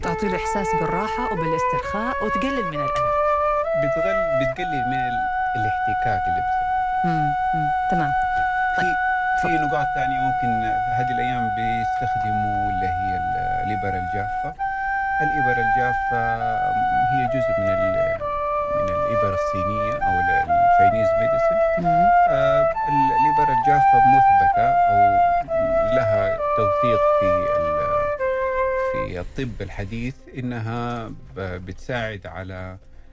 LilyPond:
\new Staff \with { instrumentName = "flute" } { \time 4/4 \tempo 4 = 66 a'4. b'8 cis''4 d''4 | e''4 fis''2.~ | fis''1~ | fis''1 |
g''2 fis''4 e''4 | d''2 g''8 f''8 e''4 | f''8 e''8 a''4 g''4 f''4 | e''4 d''2 c''4 | }